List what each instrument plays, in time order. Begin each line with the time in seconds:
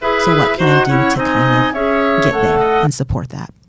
0.01 bassoon E4, clarinet G#4, oboe B4, flute E5
0.57 bassoon D#4, clarinet F#4, oboe C5, flute F#5
0.87 bassoon C#4, clarinet E4, oboe C#5
1.14 bassoon C4, clarinet D#4, oboe D#5, flute G#5
1.73 bassoon C#4, clarinet G#4, oboe C#5, flute E5
2.31 bassoon A3, clarinet A4, flute F#5
2.59 oboe D#5